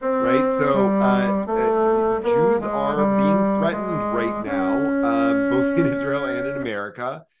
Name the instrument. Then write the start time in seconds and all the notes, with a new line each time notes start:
bassoon
0.01 C4
0.73 G3
1.46 A3
2.23 A#3
2.60 G#3
2.95 G3
3.71 G#3
4.45 C#4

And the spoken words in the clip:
right? So uh, uh, Jews are being threatened right now, um, both in Israel and in America,